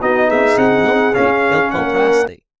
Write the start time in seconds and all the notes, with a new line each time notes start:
0.00 B3 D#4 F#4 D#5
0.27 G#4 E5
0.56 C4 F#5
1.13 C#4 F5
1.70 A#3 A#4 F#5